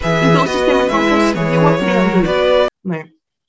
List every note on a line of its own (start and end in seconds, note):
0.00 0.45 E3
0.00 0.44 G#4
0.00 1.79 B4
0.00 0.45 E5
0.44 0.90 B3
0.44 0.89 F#4
0.44 0.88 D#5
0.88 1.35 G#3
0.88 1.35 E4
0.88 1.33 E5
1.35 1.79 E3
1.35 1.80 G#4
1.35 2.24 C#5
1.79 2.24 F#3
1.79 2.68 F#4
1.79 2.24 A#4
2.24 2.68 B3
2.24 2.68 B4
2.24 2.68 D5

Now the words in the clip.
Então, o sistema ele não conseguiu aprender, né?